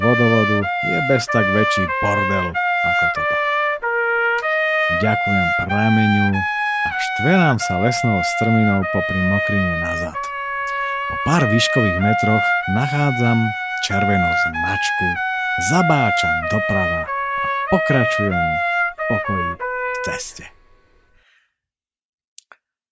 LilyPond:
\new Staff \with { instrumentName = "trumpet" } { \time 4/4 \tempo 4 = 95 d''4 f''4 d''4 c''4 | f''4 d''4 ais'4 dis''4 | f''4 g''4 gis''4 fis''4 | f''2 dis''2 |
cis''2 dis''4 f''4 | fis''2 f''4 gis''4 | fis''4 f''4 dis''4 cis''4 | dis''4 f''4 dis''8 cis''8 b'4 | }